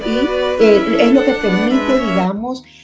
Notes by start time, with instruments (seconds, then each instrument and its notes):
0.00 cello B3, viola F#4, violin B4 D5
0.57 cello C#4, viola E4, violin E5
0.87 violin A4
1.14 viola D4, cello D4, violin F#5
1.41 cello B3, violin D5
1.69 cello G#3, violin B4 E5
1.95 cello A#3, viola C#4, violin C#5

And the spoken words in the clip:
Y eh, es lo que permite, digamos,